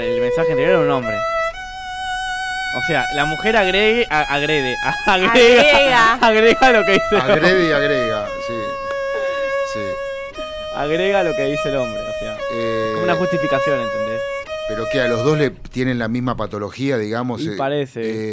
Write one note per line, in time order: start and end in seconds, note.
0.00 1.01 B4
1.01 1.53 E5
1.53 4.11 F#5
4.11 5.14 G#5
5.14 6.18 F#5
6.21 7.24 E5
7.24 8.25 D#5
8.25 10.32 C#5
10.34 12.39 D#5
12.39 14.45 C#5
14.46 15.50 D#5